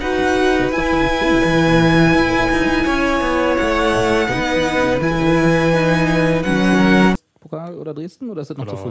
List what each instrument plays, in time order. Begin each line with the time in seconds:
0.00 cello D#4, viola F#4, violin B4 F#5
0.71 cello E4, viola E4, violin G#5
1.44 cello E3
2.13 cello E4
2.50 cello D#4
2.85 cello C#4, violin C#5
3.20 cello B3
3.56 cello A3, violin F#5
4.28 cello B3, viola D#4, violin B4
5.00 cello E3, viola E4, violin G#5
5.72 viola D#4
6.42 cello F#3, viola C#4, violin F#5
6.77 violin A#4